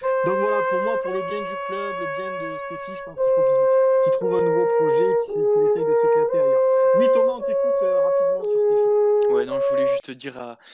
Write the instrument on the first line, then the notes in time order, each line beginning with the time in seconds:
horn
0.01 C5
1.03 C#5
3.16 C5
4.21 A#4
5.28 G#4
5.77 A#4
6.29 C5
7.39 C#5
8.39 G#4
9.47 C#5